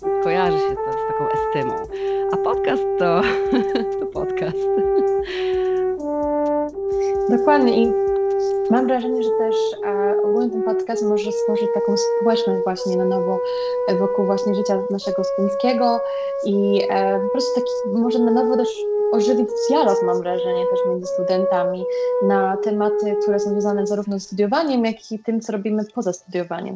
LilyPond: \new Staff \with { instrumentName = "horn" } { \time 4/4 \tempo 4 = 80 g'4 a'4. g'4.~ | g'4. fis'8 g'4 fis'4 | d'4 g'2. | a'4 gis'4 fis'8 gis'8 ais'4~ |
ais'4 b'2. | cis''2 b'2 | a'4 gis'4 ais'4 b'4 | cis''4 b'4 gis'2 | }